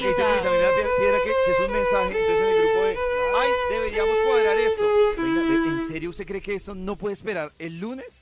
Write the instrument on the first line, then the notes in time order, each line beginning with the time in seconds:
violin
0.00 B4
0.42 C5
0.84 B4
1.26 C5
1.68 B4
2.12 A4
2.94 B4
3.92 A4
4.76 G#4
5.17 E4